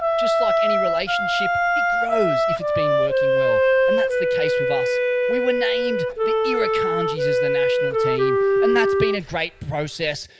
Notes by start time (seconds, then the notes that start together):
0.00 E5
1.06 F5
2.08 E5
2.59 D5
3.09 C5
4.09 B4
6.16 A4
7.16 B4
7.92 A4
8.17 G4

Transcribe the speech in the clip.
Just like any relationship, it grows if it's been working well. And that's the case with us. We were named the Irukandjis as the national team, and that's been a great process